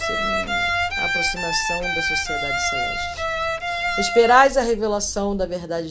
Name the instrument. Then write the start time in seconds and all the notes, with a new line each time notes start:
violin
0.00 E5
0.47 F5
0.90 G5
1.36 A5
1.82 G5
2.25 F5
3.17 E5
3.60 F5